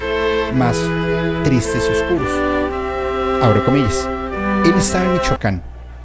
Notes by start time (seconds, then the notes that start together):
0.00 A3 E4 A4 C5
0.53 E3 G#4 B4
1.60 A3 A4 C5
2.17 B3 D4 G4 D5
2.69 C4 E5
4.30 G3 B3 D5
4.86 C4 E5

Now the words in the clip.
más tristes y oscuros. Abro comillas. Él estaba en Michoacán